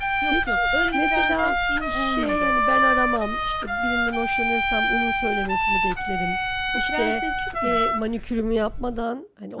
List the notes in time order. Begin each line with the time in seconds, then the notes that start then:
0.00 G5
0.46 F5
0.92 G5
1.37 F5
1.80 D#5
2.28 D5
3.19 D#5
3.67 F5
4.12 G5
5.48 A5
5.96 F#5
7.54 E5